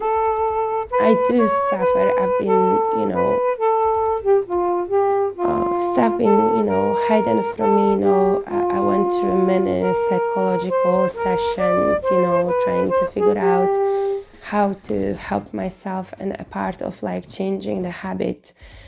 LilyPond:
\new Staff \with { instrumentName = "saxophone" } { \time 4/4 \tempo 4 = 135 a'2 b'4 cis''4 | b'4. a'4. b'4 | a'4. g'8 f'4 g'4 | f'2 a'4 ais'4~ |
ais'4 a'4 g'4 f'4~ | f'2 ais'2 | c''4 ais'4 d''4 c''4 | b'4 c''8 gis'8 g'2 | }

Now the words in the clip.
I do suffer. I've been, you know, uh, stuff been you know hidden from me you know I, I, went through many psychological sessions you know trying to figure out how to help myself and a part of like changing the habit